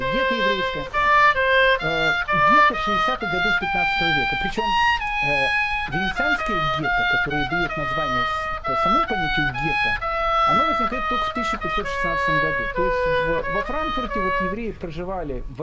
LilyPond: \new Staff \with { instrumentName = "oboe" } { \time 4/4 \tempo 4 = 132 c''2 d''4 c''4 | f''4 d''4 dis''4 f''4 | g''2 ais''4 gis''4~ | gis''4 fis''8 f''8 dis''4 f''4 |
fis''8 f''8 dis''2 e''4 | fis''4 gis''4 e''2 | dis''4 e''8 dis''8 cis''2 | b'4. cis''8 dis''4 cis''4 | }